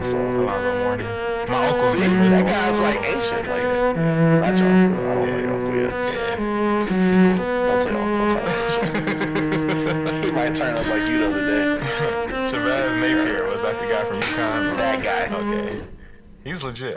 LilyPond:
\new Staff \with { instrumentName = "cello" } { \time 4/4 \tempo 4 = 122 b,4 b4 ais4 b4 | fis4 gis4 ais4 b4 | e4 fis4 b,2 | b8 ais8 gis4 fis4 b4 |
gis4 ais4 dis2~ | dis2 dis'4 d'4 | ais4 c'8 d'8 dis'4 ais4~ | ais4 dis'8 d'8 c'8 ais8 gis4 | }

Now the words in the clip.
So Alonzo Mourning. My uncle's See? name is That guy's, like, ancient, like- yeah, yeah, not your uncle. Though. I don't know your uncle yet. So yeah. He cool. Don't tell your uncle. I call him he might turn up like you the other day. Shabazz Napier was that the guy from UConn? No. That guy. Okay. He's legit.